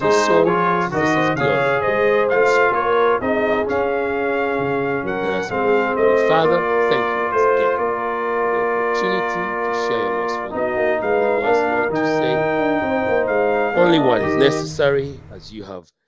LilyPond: <<
  \new Staff \with { instrumentName = "trumpet" } { \time 4/4 \tempo 4 = 131 c''4 cis''4 dis''4 f''4 | dis''4 f''4 cis''4 dis''4 | f''2. fis''4 | f''4 dis''4 d''2 |
c''4 d''2.~ | d''2. dis''4 | f''2 g''2~ | g''4 f''4. dis''4. | }
  \new Staff \with { instrumentName = "horn" } { \time 4/4 gis'2 ais'8 c''8 cis''4 | c''2 ais'4 gis'4~ | gis'2. ais'4 | gis'4 c''4 ais'2 |
c''4 ais'2.~ | ais'2. fis'4 | b'4 ais'2. | c''2 ais'2 | }
  \new Staff \with { instrumentName = "trombone" } { \time 4/4 dis'4 f'4 fis'4 gis'4~ | gis'4 f'2 dis'4 | cis'1 | c'2 f'2~ |
f'1~ | f'2. dis'4~ | dis'4 d'4 dis'2~ | dis'2 d'4 g'4 | }
  \new Staff \with { instrumentName = "tuba" } { \time 4/4 gis4 f4 dis4 cis4 | gis4 a4 ais4 c'4 | cis'2 cis4 fis4 | gis4 a4 ais2 |
a4 ais2.~ | ais2. b8 ais8 | gis4 ais4 dis4 dis'8 d'8 | c'8 ais8 gis4 ais4 dis4 | }
>>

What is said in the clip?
he saw Jesus' glory and spoke about him. Let us pray. Heavenly Father, thank you once again for the opportunity to share your most holy word. Enable us, Lord, to say only what is necessary as you have